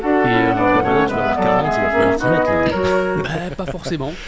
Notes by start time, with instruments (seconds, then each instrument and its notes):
0.00 bassoon D4, clarinet F#4, oboe A4, flute F#5
0.29 bassoon C#4, clarinet E4
0.53 bassoon B3, clarinet D4, oboe D5
0.82 bassoon A3, clarinet C#4, oboe C#5
1.08 bassoon G#3, clarinet B3, oboe B4, flute E5
1.35 bassoon F#3, oboe A4, flute D5
1.63 bassoon G#3, oboe G#4, flute E5
1.90 bassoon A#3, clarinet C#4
2.16 bassoon B3, clarinet D#4, oboe F#4, flute D#5
2.45 clarinet E4, oboe G#4
2.69 bassoon F#3, clarinet F#4, oboe A#4, flute C#5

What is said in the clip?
Et euh, Bon, maintenant tu vas avoir 40, il va falloir t'y mettre là. bah, Pas forcément.